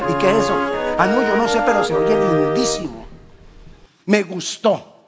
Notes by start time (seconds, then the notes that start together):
0.00 C#3 F4 G#4 C#5
0.49 C#4
0.72 B3 D#4
0.96 A#3 A#4 F#5
1.21 G#3
1.42 A#3 D4 F5
1.66 G#4
1.87 D#3 A#3 G4 D#5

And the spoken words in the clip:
¿Y qué es eso? Ah, no, yo no sé, pero se oye lindísimo. Me gustó.